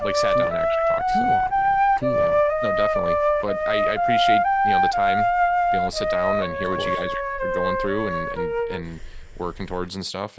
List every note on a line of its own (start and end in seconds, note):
0.00 0.49 D5
0.50 0.99 E5
0.99 1.48 F#5
1.50 1.99 G5
2.01 2.48 D5
2.48 2.94 D#5
2.94 3.43 D5
3.45 3.95 D#5
3.95 4.44 F5
4.44 4.92 G5
4.92 5.90 F5
5.93 6.41 D#5
6.41 7.38 C#5
7.38 7.87 C5
7.87 8.35 C#5
8.35 8.84 A#4